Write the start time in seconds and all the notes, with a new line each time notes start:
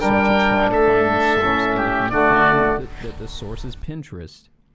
0.00 G3 D4 A#4 G5
0.71 A3 A4 E5
1.41 A2 C#4
1.76 G4
2.09 D3 A3 F#4 D5